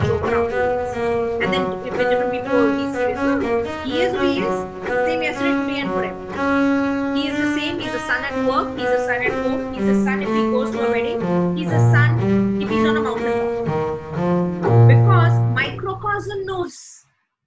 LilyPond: \new Staff \with { instrumentName = "double bass" } { \time 4/4 \tempo 4 = 123 gis8 ais8 b4 ais4 fis4 | b4 cis'4 b8 cis'8 ais8 dis'8 | b8 cis'8 fis4 b4 cis'4 | fis4 cis'2 d'4 |
dis'4 c'4 b4 c'4 | g4 a4 ais4 f4 | ais,4 g4 a4 ais4 | dis4 f4 ais,2 | }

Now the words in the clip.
joke around who he is. And then with different people, oh, he's serious. No, no, no. He is who he is, same yesterday, today, and forever. He is the same. He's a son at work. He's a son at home. He's a son if he goes to a wedding. He's a son if he's on a mountain top. Because microcosm knows